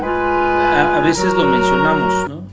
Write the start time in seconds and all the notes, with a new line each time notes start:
0.00 G#3 F4 B4 G#5
1.14 F#3 F#4 A#4 A#5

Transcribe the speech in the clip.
a, veces lo mencionamos, ¿no?